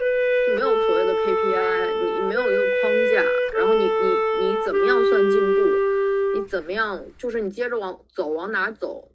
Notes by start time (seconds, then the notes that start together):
0.00 B4
0.61 A4
2.33 B4
3.52 A4
4.70 G4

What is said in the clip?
就没有所谓的 KPI，你没有一个框架。然后你你你怎么样算进步？你怎么样？就是你接着往走，往哪走？